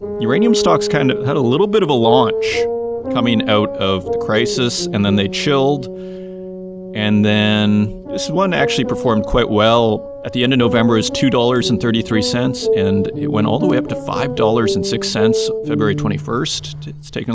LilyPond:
\new Staff \with { instrumentName = "tuba" } { \time 4/4 \tempo 4 = 119 gis1 | a4 ais4 c'4 cis'4 | ais8 gis8 fis8 f8 fis2~ | fis1 |
cis'4 ais8 b8 cis'2~ | cis'4 b4 cis'4 fis4 | b4 a4 d4 d'8 cis'8 | b8 a8 g4 a4 d4 | }